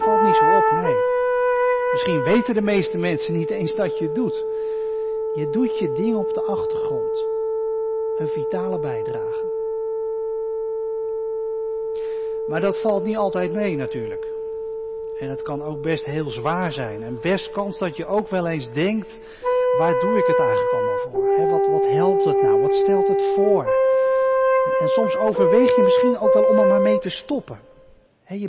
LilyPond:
\new Staff \with { instrumentName = "horn" } { \time 4/4 \tempo 4 = 71 a'4 b'2 a'4~ | a'1~ | a'1~ | a'1~ |
a'1~ | a'2. b'4~ | b'4 g'2. | c''2 b'4 c''4 | }